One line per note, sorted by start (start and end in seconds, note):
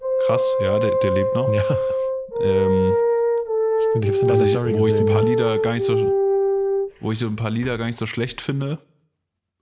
0.00 2.31 C5
2.31 3.46 A#4
3.46 4.02 A4
4.02 4.59 G4
4.62 5.75 A4
5.75 6.91 G4